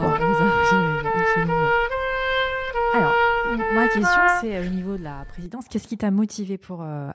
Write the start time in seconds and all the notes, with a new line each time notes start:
0.00 A4
0.19 A#4
1.03 A4
1.47 A#4
1.89 C5
2.73 A#4
3.57 A4
4.01 F4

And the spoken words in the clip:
voilà, c'est ça, je dire, il se noie. Alors, ma question, c'est au niveau de la présidence, qu'est-ce qui t'a motivé pour euh,